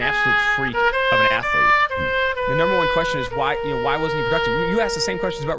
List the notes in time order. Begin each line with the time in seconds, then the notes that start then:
0.00 G#4
0.73 A#4
0.92 C5
1.42 D5
1.89 C5
2.35 B4
3.30 A#4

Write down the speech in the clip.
absolute freak of an athlete, hmm. the number one question is why, you know, why wasn't he productive? You asked the same questions about